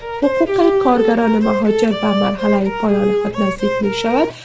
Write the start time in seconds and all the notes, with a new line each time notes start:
0.00 A#4
0.22 C5
0.46 G4
0.94 A4
1.17 A#4
1.41 C5
1.66 A4
1.90 D5
2.37 C5
2.65 A#4
2.88 G#4
3.33 C#5
3.59 C5
3.83 A#4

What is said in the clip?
حقوق کارگران مهاجر به مرحله پایان خود نزدیک می شود